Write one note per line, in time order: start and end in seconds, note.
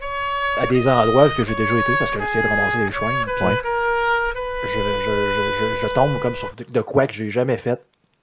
0.00 0.72 C#5
0.73 1.45 D#5
1.47 2.18 C#5
2.18 2.90 G#4
2.92 3.26 C#5
3.26 3.62 B4
3.63 4.34 A#4
4.34 6.51 B4